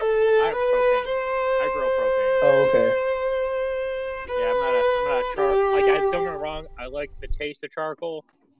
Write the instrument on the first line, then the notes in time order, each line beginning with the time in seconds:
violin
0.00 A4
0.53 B4
1.05 C5
4.28 B4
5.35 G4